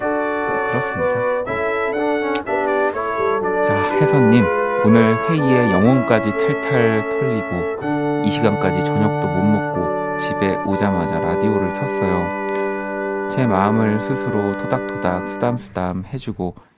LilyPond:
<<
  \new Staff \with { instrumentName = "trumpet" } { \time 4/4 \tempo 4 = 123 d''2. e''4 | fis''4 e''8 d''8 cis''4 d''4 | b'2 cis''4 d''4 | e''1 |
fis''1 | d''2 b'2~ | b'1~ | b'1 | }
  \new Staff \with { instrumentName = "horn" } { \time 4/4 a'2 b'4 a'4~ | a'4 g'4 a'2 | g'4 b'4. a'8 gis'8 fis'8 | e'4 a'2.~ |
a'1~ | a'2 g'2~ | g'1~ | g'1 | }
  \new Staff \with { instrumentName = "trombone" } { \time 4/4 fis'2. e'4 | d'8 cis'8 d'4 e'4 d'4~ | d'4 f'4 e'4 d'4 | cis'1 |
d'1~ | d'1~ | d'1~ | d'1 | }
  \new Staff \with { instrumentName = "tuba" } { \time 4/4 d'4 cis'4 b4 cis'4 | d'4 b4 a8 g8 fis4 | g4 gis4 a4 b4 | cis'4 a2. |
d1 | fis2 g2~ | g1~ | g1 | }
>>